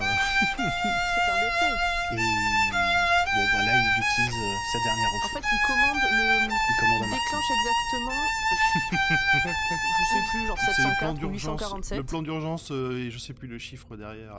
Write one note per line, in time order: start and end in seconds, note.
0.00 0.54 G5
0.57 2.16 F5
2.16 2.71 A5
2.72 3.25 F5
3.25 4.01 G5
4.01 4.28 G#5
4.30 5.39 A#5
5.43 5.93 G#5
5.93 6.47 G5
6.49 7.02 A5
7.02 8.09 A#5
8.09 8.90 A5
8.92 9.46 G5
9.46 10.55 A5
10.56 11.10 G5